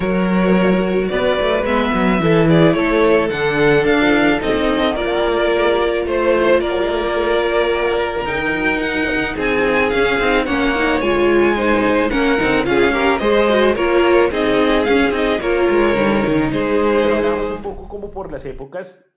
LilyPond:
<<
  \new Staff \with { instrumentName = "violin" } { \time 4/4 \tempo 4 = 109 cis''2 d''4 e''4~ | e''8 d''8 cis''4 fis''4 f''4 | dis''4 d''2 c''4 | d''2. g''4 |
fis''4 gis''4 f''4 fis''4 | gis''2 fis''4 f''4 | dis''4 cis''4 dis''4 f''8 dis''8 | cis''2 c''2 | }
  \new Staff \with { instrumentName = "violin" } { \time 4/4 ais'2 b'2 | a'8 gis'8 a'2.~ | a'4 ais'2 c''4 | ais'1~ |
ais'4 gis'2 cis''4~ | cis''4 c''4 ais'4 gis'8 ais'8 | c''4 ais'4 gis'2 | ais'2 gis'2 | }
  \new Staff \with { instrumentName = "viola" } { \time 4/4 fis'2. b4 | e'2 d'2 | dis'4 f'2.~ | f'2. dis'4~ |
dis'2 cis'8 dis'8 cis'8 dis'8 | f'4 dis'4 cis'8 dis'8 f'8 g'8 | gis'8 fis'8 f'4 dis'4 cis'8 dis'8 | f'4 dis'2. | }
  \new Staff \with { instrumentName = "cello" } { \time 4/4 fis2 b8 a8 gis8 fis8 | e4 a4 d4 d'4 | c'4 ais2 a4 | ais2. dis'4~ |
dis'4 c'4 cis'8 c'8 ais4 | gis2 ais8 c'8 cis'4 | gis4 ais4 c'4 cis'8 c'8 | ais8 gis8 g8 dis8 gis2 | }
>>